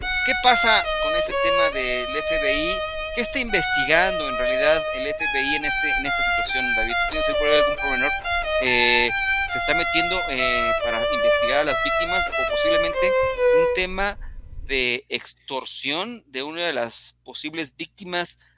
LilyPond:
\new Staff \with { instrumentName = "violin" } { \time 4/4 \tempo 4 = 139 fis''4 f''4 dis''4 cis''4 | dis''1 | fis''4 dis''2. | gis''4 g''4 f''4 g''4 |
f''8 dis''8 d''4 g''4 f''8 dis''8 | a''4 g''4 f''2 | e''4 d''2 e''4 | f''8 e''8 d''4 c''4 b'4 | }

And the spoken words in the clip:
¿Qué pasa con este tema del FBI? ¿Qué está investigando en realidad el FBI en, este, en esta situación, David? ¿Tú tienes ahí por ahí algún pormenor? Eh, ¿Se está metiendo eh, para investigar a las víctimas o posiblemente un tema de extorsión de una de las posibles víctimas